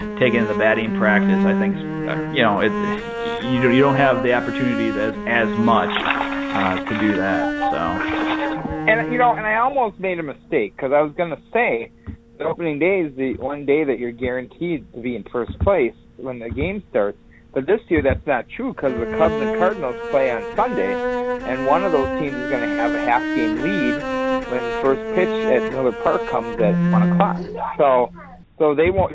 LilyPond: \new Staff \with { instrumentName = "cello" } { \time 4/4 \tempo 4 = 70 gis4 g4 dis4 gis8 ais8 | c'4 cis'4 gis4 cis'4 | d'4 dis'4 dis4 ais4~ | ais1~ |
ais1~ | ais2 a4 ais4 | b4 c'4 d'4 dis'8 d'8 | c'8 ais8 a4 ais4 f4 | }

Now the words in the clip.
take in the batting practice, I think, uh, you know, it you you don't have the opportunities as as much uh, to do that. So. And you know, and I almost made a mistake because I was going to say the opening day is the one day that you're guaranteed to be in first place when the game starts. But this year that's not true because the Cubs and Cardinals play on Sunday and one of those teams is going to have a half game lead when first pitch at Miller Park comes at one o'clock. So, so they won't.